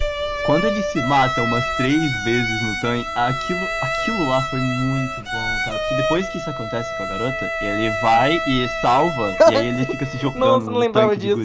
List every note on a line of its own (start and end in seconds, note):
0.00 0.95 D5
0.95 1.89 E5
1.89 2.83 F#5
2.83 5.21 E5
5.25 5.70 F#5
5.70 6.18 D#5
6.19 10.48 E5